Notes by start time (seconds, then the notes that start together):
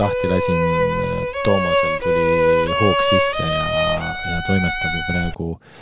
0.01 B4
1.33 C#5
2.00 B4
2.66 C#5
3.32 D#5
4.00 F#5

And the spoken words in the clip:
lahti lasin, Toomasel tuli hoog sisse ja, ja toimetab ja praegu,